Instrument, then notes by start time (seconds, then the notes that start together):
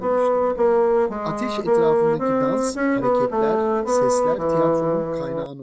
bassoon
0.00 B3
0.56 A#3
1.09 G#3
1.65 A#3
2.18 C4
2.75 C#4
3.00 B3
3.30 A3
3.84 B3
4.37 E3